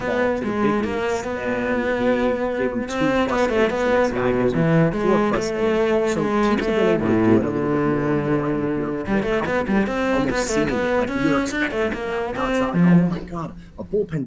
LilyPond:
\new Staff \with { instrumentName = "cello" } { \time 4/4 \tempo 4 = 146 b4 gis4 ais4 b4~ | b2. c'4 | b8 a8 b4 b,4 e4 | gis4 a2 gis4 |
a4 a,4 d2~ | d2 g8 a8 b8 g8 | c'4 b8 a8 b4 cis'4 | d'8 a8 ais4 c'4 f4 | }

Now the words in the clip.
ball to the big leagues and he gave them two plus innings. The next guy gives them four plus innings. So teams have been able to do it a little bit more and more. And it, you're more comfortable almost seeing it. Like you're expecting it now. Now it's not like, oh my God, a bullpen